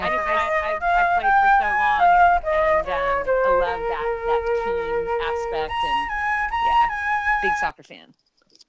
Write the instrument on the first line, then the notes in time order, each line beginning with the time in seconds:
flute
0.00 D#5
0.80 F5
1.22 G5
1.62 G#5
1.99 F5
2.43 D#5
2.84 C#5
3.25 C5
3.65 A#4
5.68 A#5
6.08 G#5
6.50 A#5
6.89 G#5